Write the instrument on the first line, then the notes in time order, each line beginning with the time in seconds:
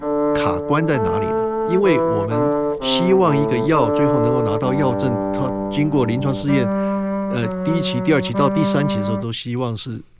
bassoon
0.00 D3
0.92 A3
1.81 E3
2.28 D3
2.79 C3
3.21 A2
3.71 D3
4.60 G2
6.47 G3
7.41 F#3
8.32 G3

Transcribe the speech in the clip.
卡关在哪里呢？因为我们希望一个药最后能够拿到药证，它经过临床试验，呃，第一期、第二期到第三期的时候，都希望是